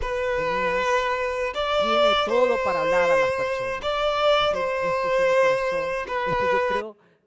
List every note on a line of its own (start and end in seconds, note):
0.01 1.53 B4
1.54 2.29 D5
2.29 3.80 C5
3.82 4.54 D5
4.54 6.06 C5
6.07 6.82 B4